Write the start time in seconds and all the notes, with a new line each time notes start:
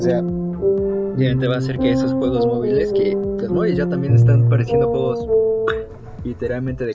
0.00 F3
0.60 G3
1.15 C3
1.77 C4
2.35 A#3
2.61 G#3
2.90 G3
3.48 F3
4.08 A#2
4.68 A#3
5.26 A3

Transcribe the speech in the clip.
sea, obviamente va a hacer que esos juegos móviles, que los móviles ya también están pareciendo juegos literalmente de